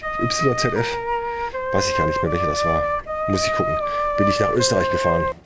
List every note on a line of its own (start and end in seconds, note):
0.01 0.74 D#5
0.74 1.50 A#4
1.53 2.25 C5
2.25 3.01 D5
3.05 3.80 D#5
3.80 4.56 D5
4.58 5.32 C5